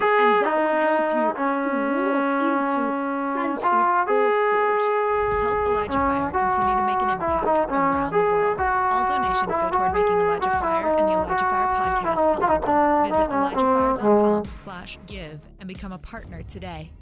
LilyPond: \new Staff \with { instrumentName = "trombone" } { \time 4/4 \tempo 4 = 133 gis'4 dis'2 cis'4~ | cis'1 | f'4 gis'2.~ | gis'4 cis'4 fis'2 |
e'8 dis'8 cis'4 gis'4 fis'4~ | fis'4 e'8 fis'8 gis'4 fis'8 e'8 | dis'4 fis'4.~ fis'16 e'16 dis'8 f'16 dis'16 | d'4 dis'8 cis'8 c'4 gis4 | }